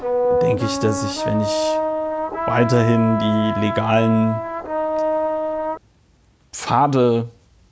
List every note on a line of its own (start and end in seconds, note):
0.00 0.57 B3
0.57 1.15 C#4
1.15 2.31 D#4
2.33 4.64 E4
4.64 5.77 D#4